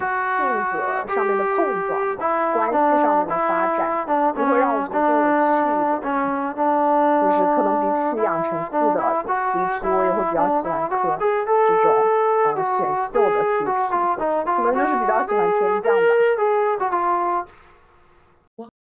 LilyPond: \new Staff \with { instrumentName = "trombone" } { \time 4/4 \tempo 4 = 110 fis'2 g'2 | e'4 d'4 e'4. d'8 | cis'4 d'2 cis'4 | d'2. e'4 |
d'8 e'8 fis'4 e'4 d'8 e'8 | fis'8 gis'8 a'2 fis'4 | gis'4 fis'8 f'8 dis'8 f'8 fis'4 | gis'4 ais'4 gis'8. fis'16 f'4 | }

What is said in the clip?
性格上面的碰撞，关系上面的发展，也会让我觉得更有趣一点。就是可能比起养成系的 CP，我也会比较喜欢磕 这种呃选秀的 CP，可能就是比较喜欢天降吧。我